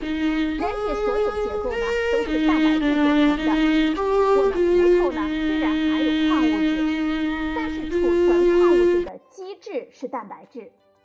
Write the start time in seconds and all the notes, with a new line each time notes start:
0.02 D#4
0.58 G#4
1.71 A#4
2.26 D#4
2.80 D4
3.37 D#4
3.95 G4
4.53 F4
5.10 D#4
7.90 F4